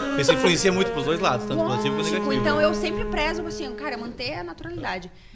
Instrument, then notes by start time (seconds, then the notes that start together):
cello
0.00 C#4
0.27 C4
0.56 A#3
1.10 G#3